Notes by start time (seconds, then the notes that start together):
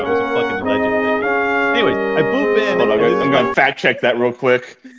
0.00 A#3 C#4 A#4 F#5
0.61 C4 D#4 G#4 D#5
1.21 C#4 F5
1.79 G3 A#4 D#5
2.37 G#3 C4 G#4
2.96 A#3 C#4 C#5
3.25 G4